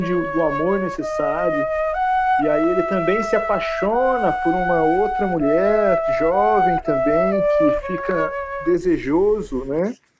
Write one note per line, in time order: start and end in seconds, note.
0.00 0.98 C#5
0.99 1.93 D#5
1.93 2.42 F#5
2.42 3.88 E5
3.91 5.37 F#5
5.39 6.30 E5
6.30 6.79 F#5
6.84 7.31 E5
7.31 7.80 D5
7.81 8.79 C#5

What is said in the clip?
de, do amor necessário. E aí ele também se apaixona por uma outra mulher, jovem também, que fica desejoso, né?